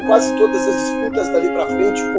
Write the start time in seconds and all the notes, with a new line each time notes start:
0.00 C4 D#4 C5 G#5
1.11 C#4 G#4 F5
1.66 C4 D#4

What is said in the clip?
quase todas as disputas dali para frente, com